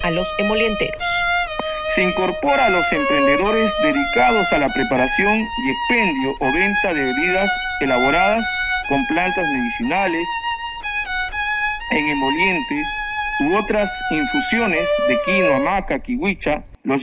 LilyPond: \new Staff \with { instrumentName = "violin" } { \time 4/4 \tempo 4 = 122 dis''2 f''4 dis''4~ | dis''4 f''4 cis''4 dis''4 | f''4. fis''8 gis''4 ais''4~ | ais''4 gis''4 fis''2 |
f''4 fis''4 gis''2 | ais''2 gis''8 fis''8 gis''4 | ais''2 gis''2 | fis''2 d''4 cis''4 | }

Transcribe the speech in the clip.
a los emolienteros. Se incorpora a los emprendedores dedicados a la preparación y expendio o venta de bebidas elaboradas con plantas medicinales, en emoliente u otras infusiones de quinoa, maca, kiwicha, los